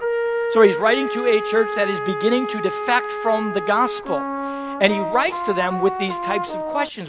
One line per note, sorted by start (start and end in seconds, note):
0.00 0.81 A#4
0.83 4.04 G#4
4.04 4.85 C#4
4.86 5.27 D#4
5.31 5.69 F4
5.69 6.08 F#4
6.08 6.48 F4
6.48 6.89 D#4